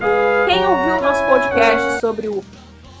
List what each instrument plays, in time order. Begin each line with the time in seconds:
0.00 tuba G#3, trombone G#4, horn B4, trumpet F5
0.49 tuba F#3, trombone F#4, horn C#5, trumpet A#5
0.99 tuba C#4, trombone E4, trumpet G#5
1.51 tuba A#3, trombone C#4, trumpet F#5